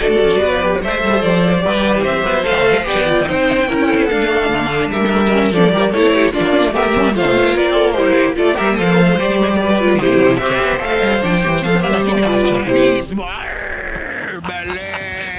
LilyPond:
<<
  \new Staff \with { instrumentName = "violin" } { \time 4/4 \tempo 4 = 147 d''2 e''4 d''4~ | d''4 e''4 f''4 g''4~ | g''2 f''2 | e''4. d''4 cis''4 d''8~ |
d''8 e''4 f''4 d''4 c''8~ | c''8 d''8 e''8 f''4 d''4.~ | d''8 c''4 e''4 f''4 g''8~ | g''8 f''8 e''8 d''4. c''4 | }
  \new Staff \with { instrumentName = "violin" } { \time 4/4 a'4 b'4 c''2 | b'4 c''2 d''4 | c''4 ais'8 a'2~ a'8 | ais'4. a'8 ais'8 a'8 g'8 f'8~ |
f'8 ais'4 c''4 ais'8 a'8 g'8~ | g'8 a'8 ais'8 c''2 b'8~ | b'8 g'4 c''2~ c''8~ | c''2 b'4 g'4 | }
  \new Staff \with { instrumentName = "viola" } { \time 4/4 fis'4. g'8 a'2 | g'2 a'4 g'8 f'8 | dis'4 e'4 d'2~ | d'4 cis'8 d'8 g'8 e'4 d'8~ |
d'8 g'4 f'2 e'8~ | e'8 f'8 g'8 a'4 g'4. | f'8 e'4 g'4 a'4 d'8 | g'8 a'8 g'4 f'4 e'4 | }
  \new Staff \with { instrumentName = "cello" } { \time 4/4 d'8 cis'8 b4 a8 g8 f4 | g4 c'8 b8 a4 b4 | c'4 cis'4 d'4 d4 | g4. f8 g8 a4 ais8~ |
ais8 a8 g8 a4 ais4.~ | ais8 a8 g8 f4 g4.~ | g8 c4 c'8 b8 a8 g8 f8 | e8 f8 g2 c4 | }
>>